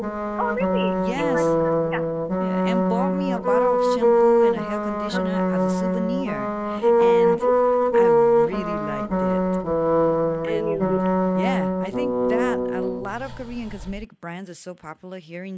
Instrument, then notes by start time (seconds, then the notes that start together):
bassoon
0.00 G#3
0.59 F#3
1.15 E3
2.28 F#3
3.42 B3
3.99 A#3
4.54 G#3
5.11 F#3
6.25 G#3
6.80 A#3
7.39 B3
7.91 A#3
8.51 G#3
9.09 F#3
9.63 E3
10.79 F#3
11.90 B2